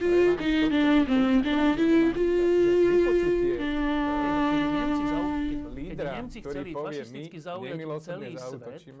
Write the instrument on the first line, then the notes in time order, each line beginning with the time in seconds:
viola
0.00 F4
0.39 D#4
0.70 D4
1.06 C4
1.44 D4
1.77 E4
2.15 F4
3.58 D4